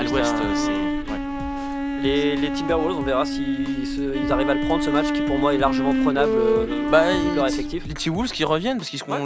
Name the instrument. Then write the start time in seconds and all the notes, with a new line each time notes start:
viola
0.00 D4
1.06 C#4
4.13 D4
5.63 C4
6.16 A3
6.69 D4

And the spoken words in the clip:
à l'ouest, euh, c'est. Mm. ouais. Les, les Timberwolves, on verra s'ils ils arrivent à le prendre ce match qui pour moi est largement prenable euh, Bah, vu de leur effectif. Les T-Wolves qui reviennent parce qu'ils sont- Ouais.